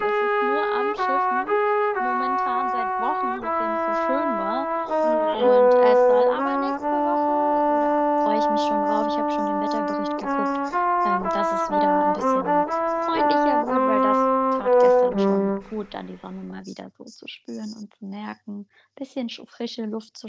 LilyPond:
\new Staff \with { instrumentName = "trombone" } { \time 4/4 \tempo 4 = 123 gis'2 fis'4 gis'4 | fis'2. e'4~ | e'2 dis'4 b4~ | b4 cis'4 d'2~ |
d'1~ | d'4 cis'4 f'4 e'4 | d'4 c'8 d'8 e'4 d'4 | c'2 b4 g4 | }